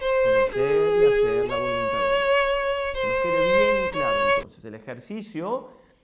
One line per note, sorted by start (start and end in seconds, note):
0.00 0.49 C5
0.52 1.49 G#4
1.49 2.94 C#5
2.94 3.92 C5
3.93 4.41 C#5